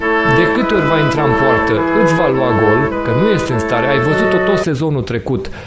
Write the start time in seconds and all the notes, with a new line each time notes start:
0.00 A3 E4 A4 C#5
0.56 G#3 B4 E5
1.14 A3 A4 C#5
1.73 E3 G#4 B4
2.32 A3 A4 C#5
2.90 G#3 B4
3.49 A3 A4 C#5
4.08 F#3 F#4 D#5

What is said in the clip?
de câte ori va intra în poartă, îți va lua gol, că nu este în stare, ai văzut-o tot sezonul trecut